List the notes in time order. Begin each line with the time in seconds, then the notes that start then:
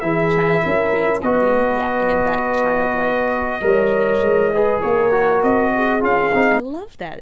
0.00 E3 E4 G#4 E5
0.62 C#4 A#4
1.22 B3 F#4 B4 D#5
3.61 G3 A#4 C#5
4.20 G#3
4.54 G#4 B4
4.81 A#3 A#4 C#5
5.11 F#4
5.43 C4 D#5
5.75 G#4
6.00 C#4 F4 F5
6.34 C4 D#4